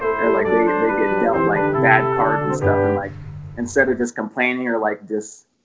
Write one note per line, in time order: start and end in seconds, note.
0.00 0.21 A3
0.00 0.45 E4
0.00 0.87 A4
0.00 0.43 C5
0.23 0.45 G3
0.43 0.87 F#3
0.43 1.30 D4
0.43 0.65 D5
0.66 0.87 C5
0.87 1.09 G3
0.87 2.38 G4
0.87 1.30 B4
1.09 1.30 F#3
1.30 1.54 E3
1.30 1.51 C4
1.30 1.53 C5
1.53 1.75 D3
1.53 1.72 D4
1.53 1.74 B4
1.72 2.18 C3
1.72 2.14 E4
1.72 2.60 A4
2.17 2.61 D3
2.17 2.48 D4
2.40 2.60 F#4
2.48 2.58 C4
2.59 3.04 G2
2.59 3.02 B3
2.59 3.03 D4
2.59 3.04 G4